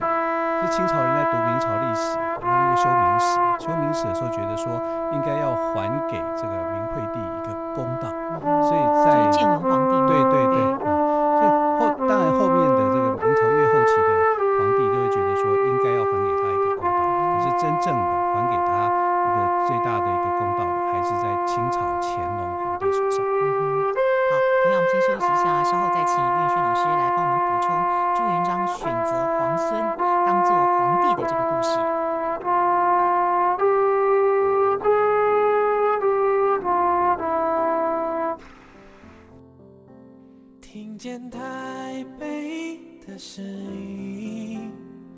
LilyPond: \new Staff \with { instrumentName = "trombone" } { \time 4/4 \tempo 4 = 50 e'2 f'4 e'4~ | e'2. d'4 | c'4 d'4 c'4 a'4 | g'2 f'2~ |
f'2. g'4 | c''4 f'2. | e'4 f'4 e'4 f'4 | g'4 gis'4 g'8 f'8 e'4 | }